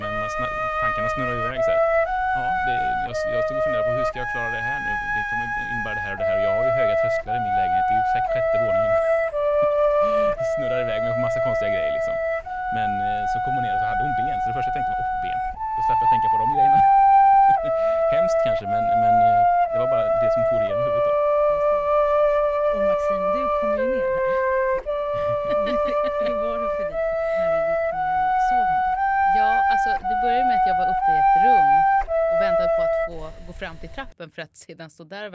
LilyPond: \new Staff \with { instrumentName = "flute" } { \time 4/4 \tempo 4 = 58 dis''4. e''8 fis''4 dis''4 | gis''2 e''4 fis''4 | e''4 d''4 e''2 | fis''2. a''4 |
g''4 e''4 f''4 e''4 | d''2. c''4 | d''2 e''4 fis''4 | g''4 fis''4 g''4 e''4 | }